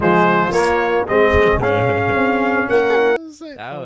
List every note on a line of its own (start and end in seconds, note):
0.00 0.50 F3
0.00 0.52 G#3
0.00 1.08 F4
0.00 0.52 C5
0.50 1.04 A#3
0.50 1.07 A#3
0.50 1.06 C#5
1.07 1.60 G#3
1.07 1.61 C4
1.07 2.68 G#4
1.07 1.61 D#5
1.60 2.14 C#4
1.60 3.16 C#4
1.60 2.69 F5
2.14 2.68 C4
2.68 3.16 A#3
2.68 3.16 A#4
2.68 3.16 F#5